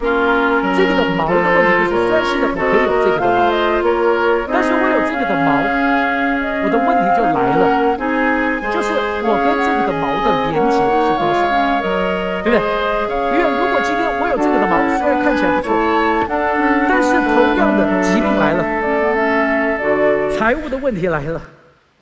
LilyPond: <<
  \new Staff \with { instrumentName = "flute" } { \time 4/4 \tempo 4 = 94 ais'2 c''4 cis''4 | dis''4 f''8 dis''8 cis''4 dis''4 | f''2 dis''8 f''4 fis''8~ | fis''8 gis''2 f''8 fis''8 gis''8~ |
gis''8 fis''4 f''4 dis''4.~ | dis''8 f''2 fis''4. | gis''8 a''4 fis''2 e''8~ | e''4. d''8 e''4 d''4 | }
  \new Staff \with { instrumentName = "oboe" } { \time 4/4 f'4 ais'4 a'4 ais'4 | a'8 ais'8 c''4 ais'4 gis'4~ | gis'2.~ gis'8 ais'8~ | ais'8 gis'4 c''4 cis''4 dis''8~ |
dis''8 cis''2. c''8~ | c''8 cis''2 a'4 b'8~ | b'8 cis''4 a'4 b'4. | a'8 b'8 a'2. | }
  \new Staff \with { instrumentName = "clarinet" } { \time 4/4 cis'2 f'2 | fis'4 f'2 dis'4 | cis'2. c'16 dis'16 cis'8~ | cis'8 dis'4 gis'2~ gis'8~ |
gis'8 cis'8 dis'8 f'8 cis'8 ais'4 gis'8~ | gis'2~ gis'8 fis'8 e'8 d'8~ | d'8 e'4 d'2~ d'8~ | d'4. cis'16 b16 cis'4 fis'4 | }
  \new Staff \with { instrumentName = "bassoon" } { \time 4/4 ais4 fis4 f4 ais,8 cis'8 | c'8 ais8 a4 ais4 c'4 | cis'2~ cis'8 c'4 ais8~ | ais8 c'4 gis4 cis'4. |
c'8 ais4 gis4 fis4 gis8~ | gis8 cis2 d'8 cis'8 b8~ | b8 a4 d'8 cis'8 b8 a8 g8 | fis8 g8 a2 d4 | }
>>